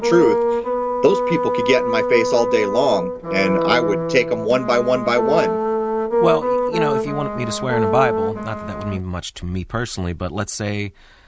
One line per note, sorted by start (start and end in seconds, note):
0.00 0.63 A#3
0.63 3.18 B3
3.23 4.49 E3
4.49 5.13 G#3
5.14 6.09 A3
6.09 6.39 A#3
6.39 6.71 B3
6.71 7.02 A3
7.04 7.68 G#3
7.68 8.32 A3
8.34 8.98 G#3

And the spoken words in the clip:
truth, those people could get in my face all day long, and I would take them one by one by one. Well, you know, if you wanted me to swear in a Bible, not that that would mean much to me personally, but let's say